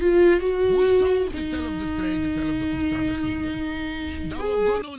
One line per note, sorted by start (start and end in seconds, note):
0.00 0.40 F4
0.40 1.27 F#4
1.33 4.39 D#4
4.39 4.82 G#4